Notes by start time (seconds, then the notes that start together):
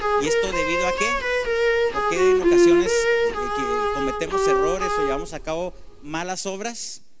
0.00 G#4
0.25 A#4
0.52 C5
0.97 C#5
1.21 B4
1.45 A#4
1.93 G#4
2.16 F#4
2.43 F4
2.85 A#4
3.33 G#4
4.31 G4
4.79 G#4